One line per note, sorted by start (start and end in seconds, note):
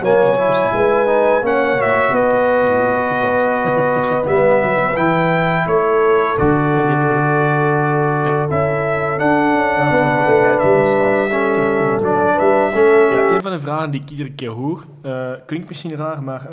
0.00 0.71 F#3
0.00 0.37 A#3
0.00 0.72 C#5
0.00 1.45 G#5
0.37 1.06 E4
0.73 1.41 G#3
0.73 1.45 B4
1.06 1.41 D#4
1.41 2.11 A#3
1.41 1.77 C#4
1.41 2.12 C#5
1.41 1.81 F#5
1.78 4.23 F#4
1.78 2.14 E5
2.11 4.23 B3
2.11 5.65 B4
2.11 4.26 D#5
4.23 4.62 G3
4.23 4.94 B3
4.23 4.96 E5
4.62 4.96 F#3
4.95 5.66 E3
4.95 6.37 E4
4.95 5.67 G5
5.66 6.37 A3
5.66 9.89 A4
5.66 6.37 C#5
6.38 8.50 D3
6.38 8.48 F#4
6.38 8.50 D5
8.48 9.20 C#4
8.48 9.18 E4
8.48 9.19 E5
9.18 11.29 D4
9.18 9.54 D4
9.18 10.59 F#5
9.54 9.89 C#4
9.89 10.25 B3
9.89 11.30 B4
10.25 10.61 A3
10.59 12.02 G3
10.59 12.00 E5
11.31 12.01 C#4
11.31 12.34 A4
12.02 12.37 F#3
12.02 12.72 D4
12.02 12.38 D5
12.34 12.69 B4
12.34 13.40 E5
12.40 12.74 G3
12.74 13.40 A3
12.74 13.40 C#4
12.74 13.08 A4
13.08 13.40 G4